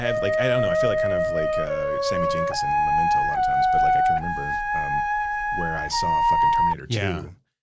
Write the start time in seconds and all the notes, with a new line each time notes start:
0.00 D#5
1.67 C#5
2.51 G#5
3.34 F#5
4.20 G#5
5.91 A#5